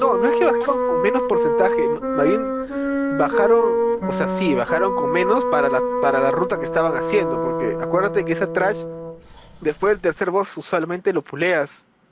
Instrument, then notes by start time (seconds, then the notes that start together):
bassoon
0.00 A#3
0.65 B3
1.30 A#3
2.00 C4
2.68 C#4
3.30 A#3
4.00 F#3
4.65 B3
6.49 E3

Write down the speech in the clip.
no, no es que bajaron con menos porcentaje. Más bien bajaron. O sea, sí, bajaron con menos para la, para la ruta que estaban haciendo. Porque acuérdate que esa trash después del tercer boss usualmente lo puleas